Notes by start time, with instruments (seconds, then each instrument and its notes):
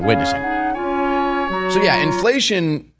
0.00 bassoon C#3, clarinet C#4, oboe G#4, flute F5
0.39 clarinet D#4, flute F#5
0.73 bassoon C#4, clarinet F4, oboe C#5, flute G#5
1.48 bassoon F#3, clarinet F#4, flute A#5
1.89 clarinet F4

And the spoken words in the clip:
witnessing. So, yeah, inflation